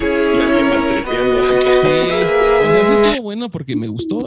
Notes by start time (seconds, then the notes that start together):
0.00 C#4 E4 G#4 C#5
0.52 A#4
1.03 B3 F#4 B4 D#5
2.08 A#3 G#4 E5
2.62 G#3